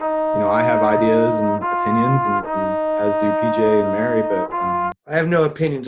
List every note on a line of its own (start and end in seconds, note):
0.00 1.61 D#4
1.61 2.43 F4
2.44 4.49 D#4
4.51 4.92 F4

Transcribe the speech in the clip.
you know i have ideas and opinions and, and as do pj and mary but um, I have no opinions.